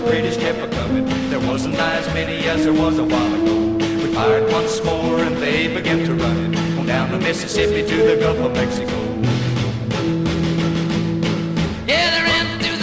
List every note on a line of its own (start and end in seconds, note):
0.00 0.83 A#3
0.88 1.68 C4
1.68 2.52 C#4
2.53 3.36 D#4
3.36 4.19 E4
4.20 5.00 A3
5.00 5.84 B3
5.84 7.08 E3
7.08 7.50 F#3
7.51 7.92 G#3
7.96 8.36 A3
8.36 9.20 B3
9.21 9.98 B2
9.98 11.65 E3